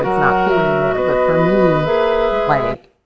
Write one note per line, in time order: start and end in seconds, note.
0.00 0.95 F#3
0.00 1.82 F#4
0.00 0.94 A#4
0.00 0.48 F#5
0.49 0.93 E5
0.93 1.85 B3
0.93 2.74 B4
0.93 1.84 D#5
1.84 2.30 A#3
1.84 2.74 G#4
1.84 2.74 E5
2.30 2.74 G#3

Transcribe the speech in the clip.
it's not cool anymore. But for me, like,